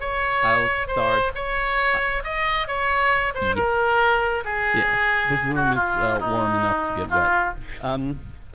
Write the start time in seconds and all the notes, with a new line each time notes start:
0.00 C#5
0.87 C5
1.35 C#5
2.24 D#5
2.67 C#5
3.34 C5
3.55 A#4
4.44 G#4
5.54 F#4
5.75 F4
6.19 D#4
7.10 F4